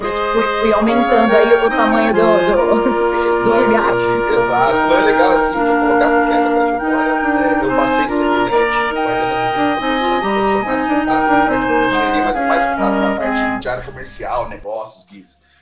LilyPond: <<
  \new Staff \with { instrumentName = "flute" } { \time 4/4 \tempo 4 = 141 dis''2 f''4 g''4~ | g''4 gis''4 d''2~ | d''2. g''4~ | g''4 f''2. |
g''2 gis''4 ais''4~ | ais''4 g''2 gis''4 | ais''4 gis''4 g''4 gis''4 | fis''4 f''4 dis''2 | }
  \new Staff \with { instrumentName = "oboe" } { \time 4/4 c''2 cis''2 | dis''8 cis''8 c''4 ais'2~ | ais'1~ | ais'1~ |
ais'2 c''4 ais'4 | d''4 dis''2.~ | dis''2 ais'4 c''4~ | c''4 gis'4 ais'4 gis'4 | }
  \new Staff \with { instrumentName = "clarinet" } { \time 4/4 gis'2. ais'4 | dis'4 f'2.~ | f'2. dis'4~ | dis'4 d'2. |
dis'2. f'4 | ais'2. dis'8 f'8 | g'4 dis'2.~ | dis'4 cis'2 c'4 | }
  \new Staff \with { instrumentName = "bassoon" } { \time 4/4 gis2 cis'8 c'8 ais4 | c'4 f4 ais2~ | ais2 ais,4 dis4~ | dis4 ais2. |
dis'4 d'4 c'4 d'4 | ais4 dis'4. d'8 c'4 | g4 c'8 d'8 dis'8 d'8 c'8 ais8 | gis4 cis'4 g4 gis4 | }
>>